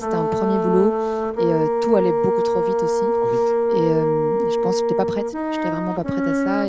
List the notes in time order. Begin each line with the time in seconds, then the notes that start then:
0.00 A3
1.35 A#3
5.32 D#4
6.03 C#4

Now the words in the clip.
C'était un premier boulot et tout allait beaucoup trop vite aussi. Trop vite. Et je pense que j'étais pas prête. J'étais vraiment pas prête à ça.